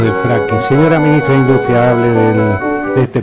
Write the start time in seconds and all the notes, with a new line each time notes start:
0.00 F#3 C#4 A#4 F#5
0.25 G#3 B4
0.46 A#3 F#4 C#5
0.72 C#4 E4 A#4
0.94 B3 D4 B4
1.18 A#3 C#4 C#5
1.43 G#3 B4
1.64 F#3 F#4 A#4
1.89 E4
2.12 B3 D4 B4
2.36 C#4 E4
2.60 D4 F#4 A4
2.83 G4 B4